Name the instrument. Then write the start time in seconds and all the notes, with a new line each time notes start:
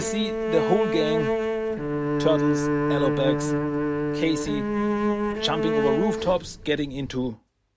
cello
0.00 A3
1.77 D3
4.47 G#3
5.35 A3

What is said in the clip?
see the whole gang, Turtles, Alopex, Casey, jumping over rooftops, getting into